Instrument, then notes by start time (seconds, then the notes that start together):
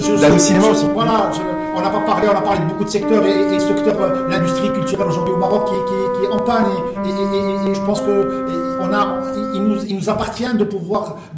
bassoon
0.00 D4
0.97 D#4
3.00 D4
3.95 C4
4.95 B3
6.93 G3
7.93 C4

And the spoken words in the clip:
D'aller au cinéma aussi. Voilà, on n'a pas parlé, on a parlé de beaucoup de secteurs et, secteur, euh, l'industrie culturelle aujourd'hui au Maroc qui, est en panne. Et je pense que il nous, appartient de pouvoir